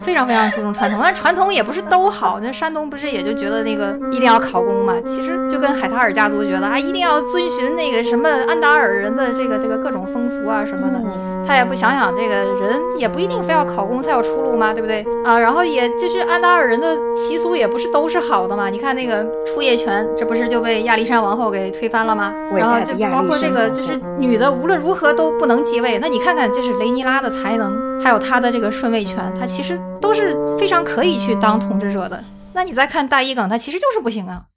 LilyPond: \new Staff \with { instrumentName = "bassoon" } { \time 4/4 \tempo 4 = 60 gis2. cis'4 | c'8 ais8 c'4 cis'4 b4 | ais4 c'4 cis'4 fis4 | b4 f4 dis4 ais4~ |
ais2. dis4~ | dis2 dis'4 c'4 | f4 ais4 b4 c'4~ | c'4 fis4 d4 g4 | }